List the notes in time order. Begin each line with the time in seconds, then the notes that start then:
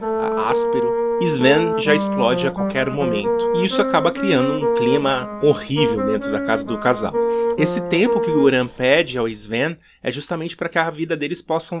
0.00 A3
0.46 A#3
1.38 A3
1.84 G3
2.29 F3
2.56 G3
2.74 G#3
2.99 F3
3.21 A#3
3.69 C4
4.14 C#4
4.37 C4
4.60 A#3
5.01 G#3
5.75 A#3
5.95 C4
6.19 C#4
6.66 G#3
7.11 A#3
7.56 F3
8.04 A#3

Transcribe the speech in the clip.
uh, áspero, Sven já explode a qualquer momento. E isso acaba criando um clima horrível dentro da casa do casal. Esse tempo que Goran pede ao Sven é justamente para que a vida deles possam